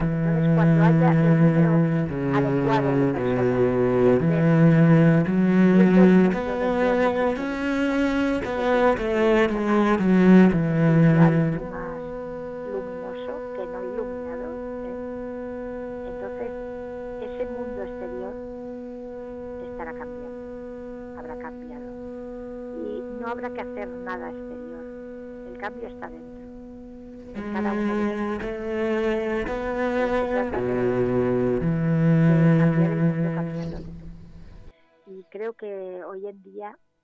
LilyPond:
\new Staff \with { instrumentName = "cello" } { \time 4/4 \tempo 4 = 57 e2 cis4 b,4 | e4 fis4 b4 cis'4 | b8 a8 gis8 fis8 e4 b4~ | b1~ |
b1~ | b1~ | b2 gis4 a4 | b4 b,4 e2 | }